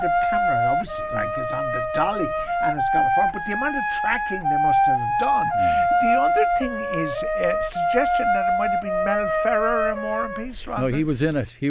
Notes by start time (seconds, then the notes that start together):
0.00 F5
0.86 D#5
2.46 F5
2.76 G5
3.32 G#5
4.42 G5
4.96 G#5
5.50 F5
6.60 C#5
7.14 D#5
7.73 F5
8.83 D#5
9.93 C#5